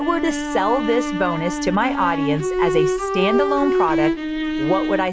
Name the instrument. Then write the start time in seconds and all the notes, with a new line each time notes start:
viola
0.00 D4
1.78 C#4
2.39 F#4
2.98 G4
3.57 F#4
3.88 E4
4.16 D#4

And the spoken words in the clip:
were to sell this bonus to my audience as a standalone product, what would I